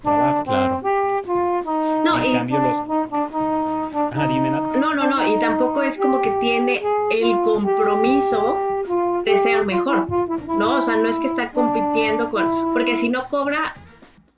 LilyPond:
\new Staff \with { instrumentName = "saxophone" } { \time 4/4 \tempo 4 = 146 d'4 c'4 g'4 f'4 | dis'2 d'4 dis'8 d'8 | dis'4. d'8 dis'2 | d'8 dis'2 g'4.~ |
g'8 gis'4 f'4 g'4.~ | g'4. f'4 g'4 f'8 | e'8 f'8 e'16 d'16 e'2~ e'8 | d'2 e'2 | }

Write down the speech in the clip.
trabajo. Claro. No, en y, cambio los... Ah, dime, Nat. no, no, no, y tampoco es como que tiene el compromiso de ser mejor, ¿no? O sea, no es que está compitiendo con, porque si no cobra,